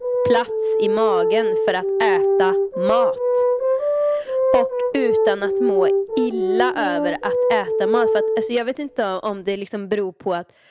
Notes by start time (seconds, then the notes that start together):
0.00 B4
0.45 A4
1.78 G4
2.72 C5
3.15 B4
3.59 C5
3.79 D5
4.25 C5
4.69 B4
4.93 A4
5.39 G4
6.08 A4
6.29 F#4
6.74 D4
7.21 B4
7.64 A4